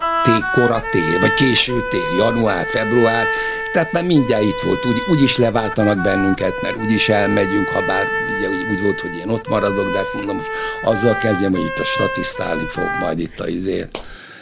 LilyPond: \new Staff \with { instrumentName = "oboe" } { \time 4/4 \tempo 4 = 146 e'4 fis'8. gis'16 a'2 | b'2 a'2~ | a'2 b'2~ | b'4. a'8 g'8 fis'4 b'8~ |
b'8 a'2.~ a'8~ | a'2. b'4~ | b'4 a'4. g'4. | c''2 b'4 g'4 | }